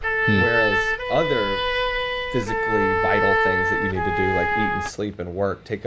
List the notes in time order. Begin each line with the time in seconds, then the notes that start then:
0.02 A4
0.98 B4
2.46 A4
3.95 G#4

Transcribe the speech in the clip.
Hmm. Whereas other physically vital things that you need to do, like eat and sleep and work, take